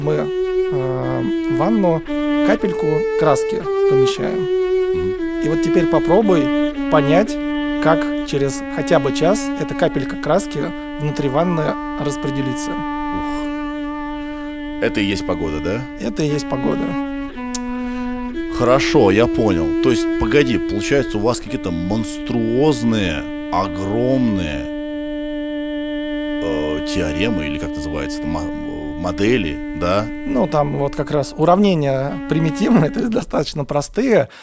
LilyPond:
\new Staff \with { instrumentName = "viola" } { \time 4/4 \tempo 4 = 58 fis'4 e'4 d'8 a'4 g'8 | fis'4 e'4 d'8 cis'8 d'4 | cis'2 d'2~ | d'2.~ d'8. cis'16~ |
cis'8. b4 e'2~ e'16~ | e'8. d'2.~ d'16~ | d'1~ | d'2. cis'4 | }